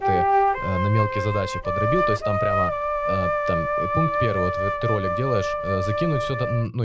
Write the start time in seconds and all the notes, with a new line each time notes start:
0.00 G4
0.54 C5
1.64 D5
2.21 D#5
2.70 D5